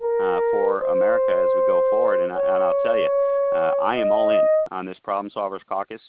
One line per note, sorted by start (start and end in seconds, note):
0.00 0.78 A#4
0.78 2.33 C5
2.33 3.89 C#5
3.93 4.66 D#5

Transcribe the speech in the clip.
uh, for America as we go forward. And, I, and I'll tell you, uh, I am all in on this Problem Solvers Caucus.